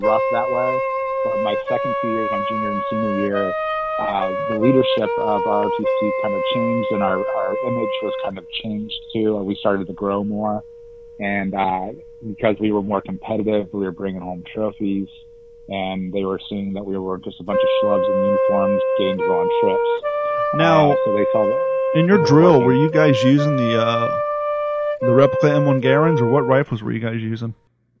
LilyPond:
\new Staff \with { instrumentName = "saxophone" } { \time 4/4 \tempo 4 = 72 c''2 cis''2 | dis''4 cis''8 c''8 ais'4 c''4~ | c''2 ais'2~ | ais'1~ |
ais'1~ | ais'4 c''2 ais'4 | d''4 c''4. ais'4 c''8 | d''2 c''4 ais'4 | }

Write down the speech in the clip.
rough that way, but my second two years, my junior and senior year, uh, the leadership of ROTC kind of changed and our, our image was kind of changed too. We started to grow more. And, uh, because we were more competitive, we were bringing home trophies and they were seeing that we were just a bunch of schlubs in uniforms getting to go on trips. Now, uh, so they saw that. In your we were drill, working. were you guys using the uh, the replica M1 Garands or what rifles were you guys using?